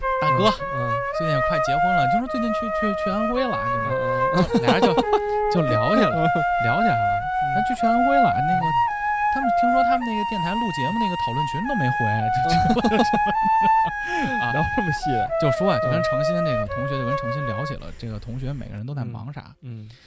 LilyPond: \new Staff \with { instrumentName = "flute" } { \time 4/4 \tempo 4 = 108 c''4 cis''4 dis''4 f''4 | dis''2 cis''4 c''4 | ais'4 gis'4 dis''4 f''4~ | f''4 fis''4 f''4 fis''8 ais''8 |
gis''4 f''4 ais''2~ | ais''4 gis''4 fis''4 gis''4 | a''4 gis''2 fis''8 e''8 | dis''2 cis''2 | }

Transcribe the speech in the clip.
大哥，嗯，最近也快结婚了，就说最近去去去安徽了，就是、俩人就就聊起来了，聊起来了。嗯。咱去去安徽了，那个他们听说他们那个电台录节目那个讨论群都没回，就啊聊这么细的，就说啊，就跟嗯诚心这个同学就跟程鑫聊起了这个同学每个人都在忙啥，嗯